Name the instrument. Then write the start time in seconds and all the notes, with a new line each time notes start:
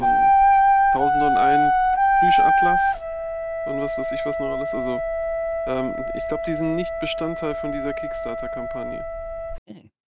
flute
0.00 G5
0.97 F#5
1.95 G5
2.93 E5